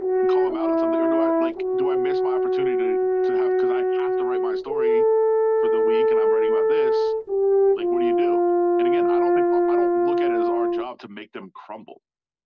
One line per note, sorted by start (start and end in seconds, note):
0.00 0.49 F#4
0.49 1.53 E4
1.56 4.66 F#4
4.67 7.26 A4
7.27 7.78 G4
7.78 10.87 F4